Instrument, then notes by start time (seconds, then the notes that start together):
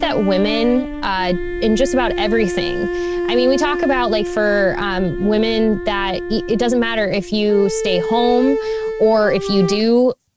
viola
0.00 D4
1.17 F4
7.48 A4
9.22 G4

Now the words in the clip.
that women uh, in just about everything. I mean, we talk about like for um, women that it doesn't matter if you stay home or if you do,